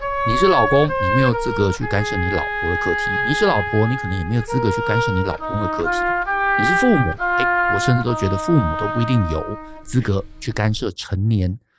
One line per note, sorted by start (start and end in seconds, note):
0.00 0.88 C#5
0.88 1.31 C5
1.31 1.76 A#4
1.81 4.47 G#4
4.47 5.37 A#4
5.39 5.82 D#4
5.82 6.25 F4
6.25 7.15 G4
7.18 8.04 F4
8.04 9.83 D#4